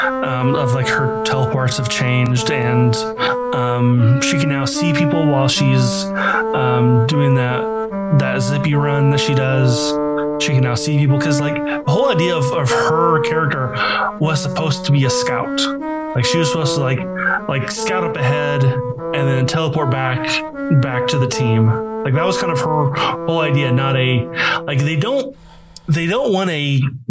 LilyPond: \new Staff \with { instrumentName = "bassoon" } { \time 4/4 \tempo 4 = 76 c'8 b8 a4 gis4 a4 | b4 cis'4 d'4 g4 | a4 b8 a8 g4 a4 | d2 d'4 b4 |
ais4 gis4 fis4 b8 cis'8 | dis'8 b8 e8 fis8 gis8 a8 b4 | e4 e'8 dis'8 cis'8 b8 a4 | b4 e2. | }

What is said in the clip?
um, of like her teleports have changed, and um, she can now see people while she's um, doing that that zippy run that she does. She can now see people because like the whole idea of, of her character was supposed to be a scout. Like she was supposed to like like scout up ahead and then teleport back back to the team. Like that was kind of her whole idea, not a like they don't they don't want a